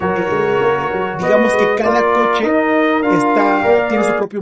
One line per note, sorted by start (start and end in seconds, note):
0.00 0.30 F#3
0.00 1.79 F#4
0.00 1.19 A#4
0.00 1.20 C#5
0.30 0.60 G#3
0.61 0.91 A#3
0.92 1.20 F#3
1.19 1.51 B3
1.19 1.80 B4
1.19 1.82 D#5
1.51 1.81 G#3
1.82 2.42 A#3
1.82 2.43 F4
1.82 3.64 A#4
1.82 2.43 D5
2.42 3.02 D#4
2.42 3.03 D#4
2.42 3.02 D#5
3.02 3.62 D4
3.02 3.62 F4
3.02 4.23 F5
3.62 4.23 A#3
3.62 3.92 A#4
3.62 4.23 D5
3.96 4.23 G#4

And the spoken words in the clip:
eh, digamos que cada coche está tiene su propio